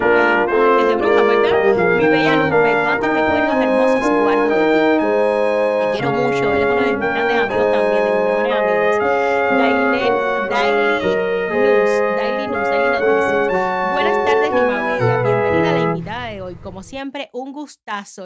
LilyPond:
<<
  \new Staff \with { instrumentName = "trumpet" } { \time 4/4 \tempo 4 = 120 ais'4 c''4 d''4 dis''8 f''8 | g''4 f''4 g''4 gis''4~ | gis''4 g''4 gis''2 | f''2 g''4 gis''4~ |
gis''4 dis''4 f''2 | fis''4 f''4 dis''2~ | dis''4 f''4 fis''4 a''4~ | a''4 gis''4 fis''8 e''4. | }
  \new Staff \with { instrumentName = "horn" } { \time 4/4 f'2. g'8 gis'8 | ais'2. c''4 | ais'2 c''2 | gis'2 ais'4 c''4~ |
c''2 cis''2~ | cis''2. c''4~ | c''4 cis''2.~ | cis''4 b'2. | }
  \new Staff \with { instrumentName = "trombone" } { \time 4/4 d'4 c'4 ais2~ | ais8 c'8 d'4 dis'2 | f'4 dis'2. | cis'2. dis'4~ |
dis'4 gis'2. | fis'4 gis'4 ais'4 gis'4~ | gis'2 cis'4 fis'4~ | fis'4. e'8 a'8 gis'4. | }
  \new Staff \with { instrumentName = "tuba" } { \time 4/4 ais4 a4 gis4 g8 f8 | dis4 ais4 dis'8 d'8 c'4 | d'4 dis'4 gis2 | cis4 cis'8 c'8 ais4 gis4~ |
gis2 cis'4 c'4 | ais4 gis4 fis4 gis4~ | gis4 cis'4 a8 gis8 fis4 | gis8 a8 b4 b,4 e4 | }
>>